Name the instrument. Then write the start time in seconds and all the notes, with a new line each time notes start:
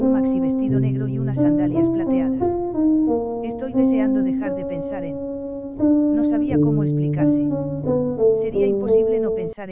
tuba
0.00 C4
0.68 C3
1.36 D4
1.74 E4
2.05 C4
2.40 F4
2.73 D#4
3.07 A#3
3.73 C4
4.41 C#4
5.79 D4
6.50 D3
7.18 D4
7.49 C#4
7.86 B3
8.17 A3
8.54 G3
8.85 A3